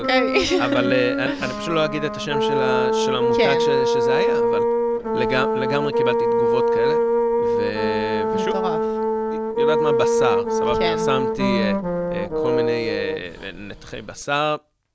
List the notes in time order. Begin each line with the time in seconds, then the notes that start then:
0.00 C4
0.45 C#4
1.40 G#3
2.28 A3
3.17 A#3
5.03 A3
5.90 A#3
7.74 A3
9.54 A#3
10.43 A3
11.37 G3
11.81 F3
12.29 D#3